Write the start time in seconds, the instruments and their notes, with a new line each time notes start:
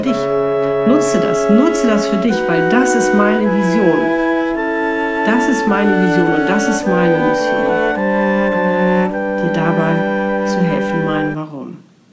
0.00 cello C#3, horn G#4 C#5, clarinet E5
1.16 cello C#4
2.27 cello D#4, horn F#4 B4, clarinet F#5
3.43 horn E4, cello E4, clarinet G#5
4.55 cello C#4, horn A4, clarinet A5
5.68 cello D4, horn D4, clarinet F#5
6.26 cello C#4
6.81 cello B3, horn B4, clarinet G5
7.38 cello A3
7.68 clarinet F#5
7.94 cello G3, horn C5, clarinet A5
8.54 cello F#3
9.10 cello G3, horn B4, clarinet G5